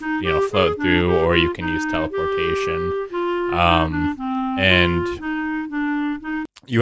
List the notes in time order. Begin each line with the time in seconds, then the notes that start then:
0.00 D#4
0.23 G4
0.51 G#4
0.76 D4
1.05 G4
1.28 F4
1.58 D#4
2.09 G4
3.09 F4
3.64 D#4
3.89 D4
4.15 C4
4.66 F4
5.18 D#4
5.68 D4
6.20 D#4